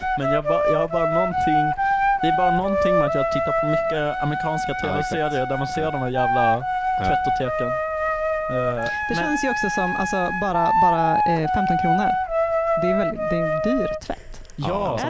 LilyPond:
\new Staff \with { instrumentName = "flute" } { \time 4/4 \tempo 4 = 137 fis''8 e''8 d''4 e''4 fis''4 | g''4 fis''4 d''4 e''4~ | e''4 fis''2.~ | fis''2 g''4 fis''4~ |
fis''4 dis''2. | gis''1 | a''4 gis''4 fis''2 | e''2 dis''2 | }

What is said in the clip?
Men jag, ba, jag har bara någonting... Det är bara någonting med att jag tittar på mycket amerikanska tv-serier exakt. där man ser Ja. de här jävla Ja. tvättoteken. Eh, Det men- känns ju också som alltså, bara, bara eh, 15 kronor. Det är, väldigt, det är dyr tvätt. Ja, Är